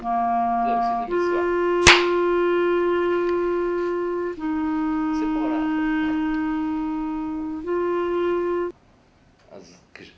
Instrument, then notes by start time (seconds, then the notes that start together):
clarinet
0.00 A#3
1.07 F4
4.36 D#4
7.63 F4